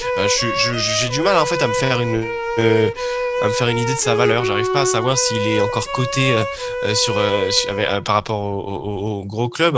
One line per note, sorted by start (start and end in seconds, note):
0.00 0.37 B4
0.37 0.72 C#5
0.72 1.08 D#5
1.08 2.18 B4
2.21 2.94 A#4
2.95 3.65 B4
3.65 4.01 A#4
4.03 4.38 G#4
4.38 5.11 F#4
5.11 5.84 B4
5.85 6.57 C#5
6.57 8.04 B4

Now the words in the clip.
j'ai du mal en fait à me faire une à me faire une idée de sa valeur. J'arrive pas à savoir s'il est encore coté euh, euh, sur, euh, par rapport au, gros club.